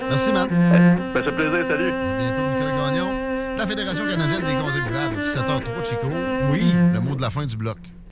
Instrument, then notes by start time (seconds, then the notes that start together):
cello
0.00 C4
0.49 F3
0.97 C4
3.92 D4
4.15 E4
4.41 C4
4.64 F4
4.89 E4
5.14 D4
5.37 C4
5.62 A#3
6.11 C4
6.58 F3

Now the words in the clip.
Merci, man. Ben, ça fait plaisir. Salut. À bientôt, Nicolas Gagnon. De la Fédération canadienne des contribuables, 17h03, Chico. Oui. Le mot de la fin du bloc.